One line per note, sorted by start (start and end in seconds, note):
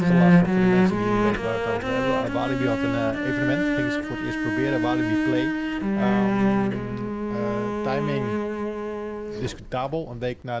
0.00 0.45 F3
0.46 0.90 F#3
0.90 1.34 G#3
1.36 1.80 A#3
1.82 2.26 C4
2.27 3.13 C#4
3.13 4.03 D4
4.03 5.81 D#4
5.81 6.70 G3
6.74 9.42 G#3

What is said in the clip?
gelachen voor de mensen die niet weten waar we het over hebben. Uh, Walibi had een eh, evenement, gingen ze voor het eerst proberen. Walibi Play. Ehm, eh, timing discutabel, een week na